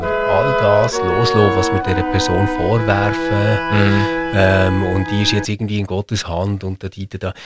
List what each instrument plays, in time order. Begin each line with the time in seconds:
0.00 bassoon G#3, clarinet G#4, oboe B4, flute E5
0.91 bassoon A#3, clarinet F#4, oboe C#5, flute F#5
1.37 clarinet E4
1.81 bassoon B3, clarinet D#4, oboe B4
2.74 bassoon E3, clarinet E4, flute G#5
5.01 clarinet D#4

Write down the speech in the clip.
wir all das loslassen, was wir dieser Person vorwerfen, mhm. ähm, und die ist jetzt irgendwie in Gottes Hand und da, da, da.